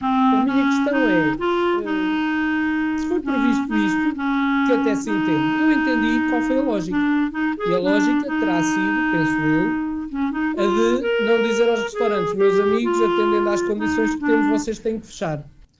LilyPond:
\new Staff \with { instrumentName = "clarinet" } { \time 4/4 \tempo 4 = 131 c'4 cis'4 dis'4 f'4 | dis'2. cis'4 | dis'4 cis'2 dis'4~ | dis'2. d'4 |
dis'8 gis'8 d'4 dis'2~ | dis'2 cis'8 dis'8 f'4 | ais'2 gis'4 g'4 | f'2 dis'4 d'4 | }